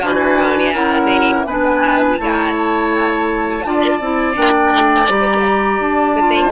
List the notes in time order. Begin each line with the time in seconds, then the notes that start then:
0.00 D4 F#4 B4 G#5
0.73 C#4 E4 A#4 F#5
1.45 B3 D4 B4 G#5
2.17 A3 E4 C#5 A5
3.64 D4 F4 D5
4.00 C4 E4
4.33 A#3 D4 G5
4.72 A3
5.08 G3 G4 A#5
5.79 D4 A5
6.18 F4
6.33 C5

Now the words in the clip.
on that. our own. Yeah, Yeah, they. not like that. Uh, we got us, we got it. Thanks. Have a good day. but thank